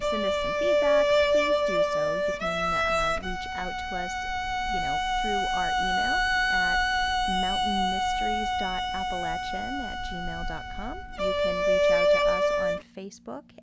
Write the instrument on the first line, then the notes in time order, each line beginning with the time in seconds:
violin
0.00 D5
2.39 E5
3.22 F#5
11.18 D5